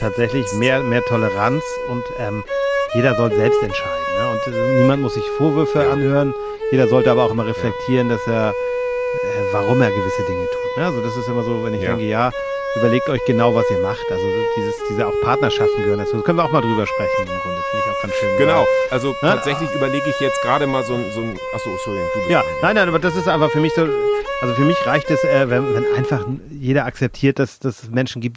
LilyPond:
\new Staff \with { instrumentName = "violin" } { \time 4/4 \tempo 4 = 73 b'2. cis''8 dis''8 | gis'8 cis''4 c''8 gis'2 | a'4 b'2.~ | b'2. cis''4 |
b'4 ais'4 gis'2 | ais'8 c''8 cis''4 c''4 cis''4~ | cis''2 c''2 | ais'4 gis'8 cis''4 c''8 gis'4 | }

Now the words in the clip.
tatsächlich mehr, mehr Toleranz und ähm, jeder soll selbst entscheiden. Ne? Und äh, niemand muss sich Vorwürfe ja. anhören. Jeder sollte aber auch immer reflektieren, ja. dass er äh, warum er gewisse Dinge tut. Ne? Also das ist immer so, wenn ich ja. denke, ja, überlegt euch genau, was ihr macht. Also dieses, diese auch Partnerschaften gehören dazu. Das können wir auch mal drüber sprechen im Grunde, finde ich auch ganz schön. Genau, über, also ne? tatsächlich überlege ich jetzt gerade mal so ein, so ein, achso, Entschuldigung, du bist Ja, dran, nein, nein, aber das ist einfach für mich so, also für mich reicht es, äh, wenn, wenn einfach jeder akzeptiert, dass es Menschen gibt,